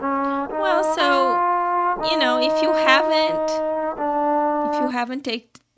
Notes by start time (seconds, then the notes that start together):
0.00 C#4
0.50 D#4
0.98 F4
1.99 D#4
3.97 D4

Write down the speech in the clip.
Well, so you know, if you haven't, if you haven't take,